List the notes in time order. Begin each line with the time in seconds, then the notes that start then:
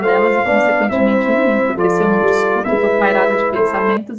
0.00 A3 F4 C5 F5
0.44 B3 D4 D5
0.89 C4 E4 C5 E5
1.75 F3 F4 A4 D5
2.21 G3
2.64 G#3 E4 B4 E5
3.55 A3 A4 C5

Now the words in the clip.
nelas e, consequentemente, em mim. Porque se eu não te escuto, eu estou pairada de pensamentos